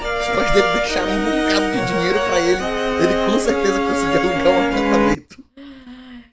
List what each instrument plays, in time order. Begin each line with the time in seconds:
0.00 cello A#3, viola A#4, violin D5 F5
0.87 cello D#4, violin D#5 F#5
1.72 cello A#3, violin C#5
2.59 cello C4, viola G#4, violin D#5
3.44 cello C#4, violin C#5 F5
4.32 cello A#3, viola C#4
4.71 cello G#3, violin B4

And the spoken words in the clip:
Os pais dele deixaram é um bocado de dinheiro pra ele. Ele com certeza conseguia alugar um apartamento.